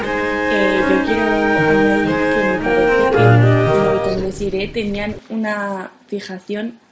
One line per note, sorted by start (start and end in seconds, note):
0.00 0.78 G#3
0.00 2.88 D#4
0.00 1.05 C5
0.00 1.05 G#5
0.80 1.06 C#4
1.05 1.57 D#4
1.05 2.06 A#4
1.05 2.09 G5
1.57 2.09 D#3
2.06 2.61 G#3
2.06 2.57 C5
2.06 2.61 G#5
2.61 3.13 A#3
2.61 3.10 A#4
2.61 3.12 G5
2.88 3.13 C4
3.10 3.65 A#2
3.10 3.66 D4
3.10 3.36 G#4
3.10 3.38 F5
3.40 4.18 G4
3.40 4.19 D#5
3.65 4.17 D#3
3.65 4.17 A#3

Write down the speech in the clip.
Eh, yo quiero añadir que me parece que, como que con Desiree tenían una fijación